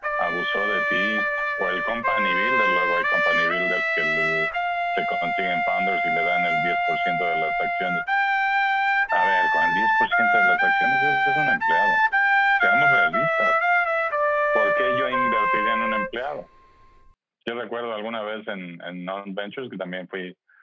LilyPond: \new Staff \with { instrumentName = "trumpet" } { \time 4/4 \tempo 4 = 119 d''1 | c''2 d''4 e''4~ | e''4 f''2.~ | f''1 |
g''2 a''2 | f''4 g''2 a''4 | g''4 f''4 e''4 f''8 e''8 | d''2 c''2 | }